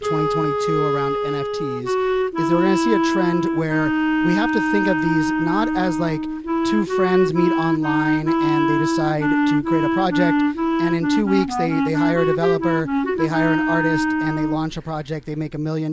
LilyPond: \new Staff \with { instrumentName = "clarinet" } { \time 4/4 \tempo 4 = 131 gis'1 | fis'4 e'2. | dis'1~ | dis'2 e'4 fis'4 |
e'4 dis'4 e'2 | d'4 e'4 d'4 e'4 | d'8 cis'8 b8 cis'8 d'8 fis'8 g'8 e'8 | cis'8 fis'16 e'16 dis'2. | }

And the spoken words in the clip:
2022 around NFTs is that we're going to see a trend where we have to think of these not as like two friends meet online and they decide to create a project and in two weeks they they hire a developer, they hire an artist, and they launch a project. They make a million